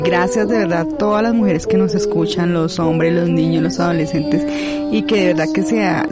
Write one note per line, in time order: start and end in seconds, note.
0.00 0.46 B3
0.48 0.69 E4
0.69 0.92 D#4
0.92 1.38 C#4
1.38 1.62 B3
1.64 1.86 A3
1.86 2.33 G#3
2.33 2.80 F#3
2.82 3.27 B3
3.27 3.74 C4
3.76 4.22 C#4
4.22 5.16 D4
5.16 6.08 D#4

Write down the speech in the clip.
gracias de verdad a todas las mujeres que nos escuchan, los hombres, los niños, los adolescentes, y que de verdad que se ha,